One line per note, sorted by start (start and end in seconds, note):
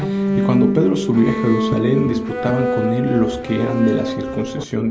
0.00 1.15 G3
1.16 2.28 A3
2.28 3.43 B3
3.43 4.58 C4